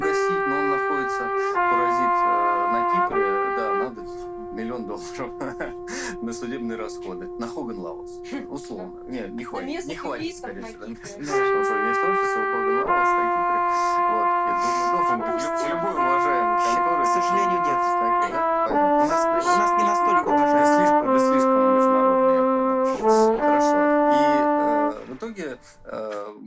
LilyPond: \new Staff \with { instrumentName = "trombone" } { \time 4/4 \tempo 4 = 77 g'2 f'2 | g'4 f'2.~ | f'1~ | f'2~ f'8 g'4.~ |
g'8 f'2. e'8~ | e'8 f'2. e'8 | d'8 e'8 f'4 d'4 c'4~ | c'4. a8 d'2 | }